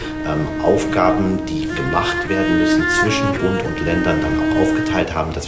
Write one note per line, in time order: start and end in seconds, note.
0.03 1.69 D#4
1.69 2.25 F4
2.26 2.79 D#4
2.79 3.06 F4
3.06 3.34 C#4
3.36 3.64 A#3
3.64 5.04 D#4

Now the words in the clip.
ähm, Aufgaben, die gemacht werden müssen, zwischen Bund und Ländern dann auch aufgeteilt haben, dass